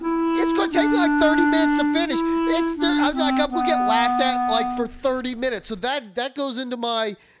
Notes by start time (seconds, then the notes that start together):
0.00 E4
0.70 D4
2.08 E4
2.75 D4
3.11 C4
3.49 B3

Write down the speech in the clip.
it's gonna take me like 30 minutes to finish. It's there. I'm like I'm gonna get laughed at like for 30 minutes. So that that goes into my